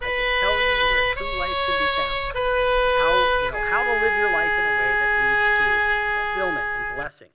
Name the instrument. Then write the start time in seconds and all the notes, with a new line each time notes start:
oboe
0.01 B4
1.16 C#5
2.34 B4
3.52 G#4